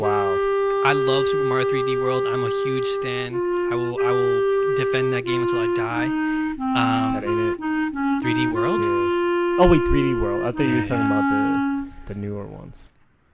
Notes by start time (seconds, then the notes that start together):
0.00 G4
3.30 F4
3.94 G4
5.23 F4
5.89 D#4
6.55 C4
7.23 F4
7.58 D#4
7.91 C#4
8.20 D#4
8.53 F4
10.52 D#4
10.88 C#4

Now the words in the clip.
Wow. I love Super Mario 3D World. I'm a huge stan. I will I will defend that game until I die. Um, That ain't it. 3D World. Yeah. Oh wait, 3D World. I thought you were talking yeah. about the the newer ones.